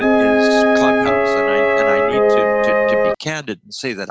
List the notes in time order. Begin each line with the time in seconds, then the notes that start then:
0.00 C4 G#4 D#5 G#5
1.05 C#4 C#5 E5
2.11 G#3 C5 D#5